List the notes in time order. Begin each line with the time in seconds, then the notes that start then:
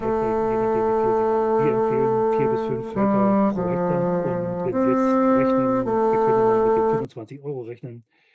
0.00 A3
2.94 G3
3.53 F3
4.71 C4
5.84 A3